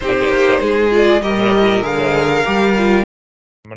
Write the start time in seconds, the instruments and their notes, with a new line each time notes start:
0.00 cello C4, viola D#4, violin G4 C5
0.29 cello A#3
0.60 cello G#3, violin G#4
0.91 viola F4, violin D5
1.21 cello G3, viola G4, violin A#4 D#5
1.81 cello D3, viola G#4, violin F5
2.44 cello G3, viola G4
2.78 viola F4